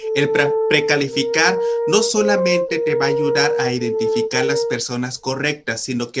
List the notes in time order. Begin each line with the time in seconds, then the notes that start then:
0.00 A4
1.05 A#4
2.14 C5
2.68 A#4
3.77 A4
4.31 A#4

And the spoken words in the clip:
El precalificar no solamente te va a ayudar a identificar las personas correctas, sino que